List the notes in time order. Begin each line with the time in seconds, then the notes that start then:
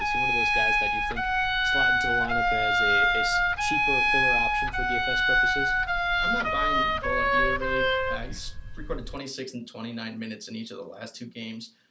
0.00 G#5
1.16 F#5
2.28 F5
3.57 G#5
4.73 F#5
5.87 F5
6.43 D#5
7.02 C#5
7.60 C5